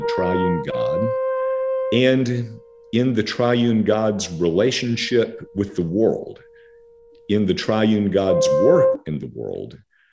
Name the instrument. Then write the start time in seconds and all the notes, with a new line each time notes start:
horn
0.00 A#4
0.68 C5
2.05 A#4
8.26 C5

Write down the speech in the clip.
triune God, and in the triune God's relationship with the world, in the triune God's work in the world.